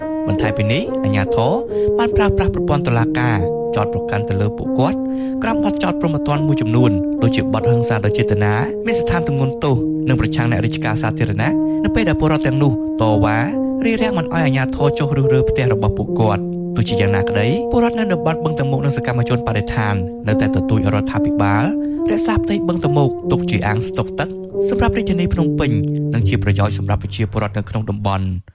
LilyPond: \new Staff \with { instrumentName = "tuba" } { \time 4/4 \tempo 4 = 71 dis'8 cis'8 c'8 ais8 gis8 g8 f8 dis8 | ais4. c'4 d'4 dis'8 | d'8 c'8 ais8 gis4 ais4 dis8~ | dis4. dis'2 d'8 |
c'8 b8 c'8 ais8 a8 g8 f4 | ais1 | c'4 d'4 e'4 f'8 f8 | fis4 g4 d4 g,4 | }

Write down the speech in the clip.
បន្ថែមពីនេះអាជ្ញាធរបានប្រើប្រាស់ប្រព័ន្ធតុលាការចោតប្រកាន់ទៅលើពួកគាត់ក្រោមបទចោតប្រមទ័នមួយចំនួនដូចជាបទហិង្សាដោយចេតនាមានស្ថានទម្ងន់ទោសនិងប្រឆាំងអ្នករាជការសាធារណៈនៅពេលដែលពលរដ្ឋទាំងនោះតវ៉ារារាំងមិនឲ្យអាជ្ញាធរចុះរុះរើផ្ទះរបស់ពួកគាត់ទោះជាយ៉ាងណាក្តីពលរដ្ឋនៅតំបន់បឹងតមុកនិងសកម្មជនបរិស្ថាននៅតែទទូចរដ្ឋាភិបាលរក្សាផ្ទៃបឹងតមុកទុកជាអាងស្តុកទឹកសម្រាប់រាជធានីភ្នំពេញនិងជាប្រយោជន៍សម្រាប់ប្រជាពលរដ្ឋនៅក្នុងតំបន់